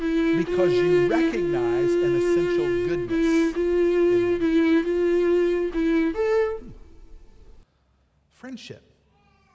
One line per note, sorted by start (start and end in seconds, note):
0.00 0.44 E4
0.47 1.10 F4
1.10 1.32 E4
1.33 3.08 F4
3.08 3.52 E4
3.55 4.40 F4
4.40 4.83 E4
4.83 5.71 F4
5.73 6.14 E4
6.14 6.58 A4